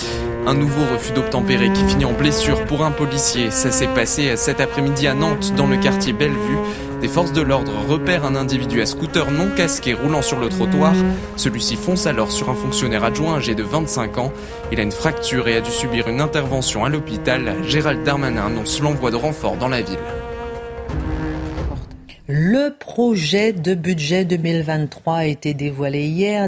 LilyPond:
\new Staff \with { instrumentName = "cello" } { \time 4/4 \tempo 4 = 89 ais,4 ais8 a8 g4 a4 | ais4 c'4 ais4. gis8 | g4 gis4 cis2~ | cis4. cis'4 ais4 fis8~ |
fis8 gis2.~ gis8~ | gis4. ais2~ ais8~ | ais8 dis2.~ dis8~ | dis4 ais2 dis4 | }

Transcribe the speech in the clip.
Un nouveau refus d'obtempérer qui finit en blessure pour un policier. Ça s'est passé cet après-midi à Nantes, dans le quartier Bellevue. Des forces de l'ordre repèrent un individu à scooter non casqué roulant sur le trottoir. Celui-ci fonce alors sur un fonctionnaire adjoint âgé de 25 ans. Il a une fracture et a dû subir une intervention à l'hôpital. Gérald Darmanin annonce l'envoi de renforts dans la ville. Le projet de budget 2023 a été dévoilé hier.